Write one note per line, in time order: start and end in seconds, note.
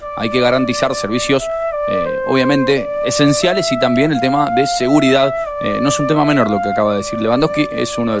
0.00 1.36 D5
1.38 1.71 E5
1.71 2.05 D5
2.05 2.73 C5
2.75 3.42 D5
3.42 4.10 E5
4.12 4.79 F5
4.79 5.45 E5
5.45 6.13 D5
6.13 6.47 E5
6.47 6.82 F5
6.83 8.19 D5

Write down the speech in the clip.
Hay que garantizar servicios. Eh, obviamente esenciales y también el tema de seguridad. Eh, no es un tema menor lo que acaba de decir Lewandowski, es uno de